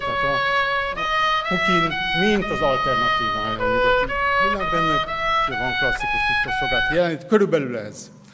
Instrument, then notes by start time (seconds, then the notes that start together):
oboe
0.00 C#5
0.96 D#5
1.44 E5
1.89 F#5
2.41 D#5
3.58 B4
4.08 C#5
4.59 D#5
5.06 E5
5.50 F#5
5.99 G#5
6.47 F#5